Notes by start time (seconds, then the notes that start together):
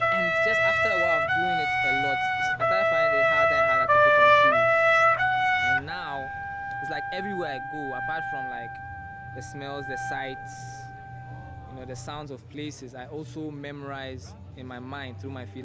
0.00 E5
1.28 F#5
2.59 E5
3.88 D5
4.51 E5
5.18 F#5
5.80 G5